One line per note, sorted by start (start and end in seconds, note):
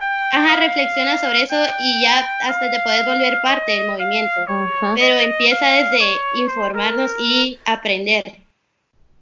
0.00 0.47 G5
0.47 1.47 F5
1.48 2.48 G5
2.48 3.47 F5
3.47 3.97 D#5
3.99 4.46 F5
4.46 4.96 C#5
4.99 5.49 D#5
5.50 5.99 F5
5.99 6.47 C#5
6.47 6.72 C5
6.74 7.49 A#4